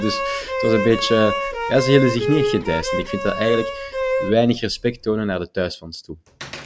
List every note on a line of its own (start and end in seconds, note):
0.00 0.43 C#5
0.46 0.89 C5
0.90 1.53 C#5
1.53 1.74 A#4
1.74 2.17 C5
2.18 2.61 G#4
2.64 2.83 A#4
2.83 3.04 C5
3.06 3.91 C#5
3.91 4.35 C5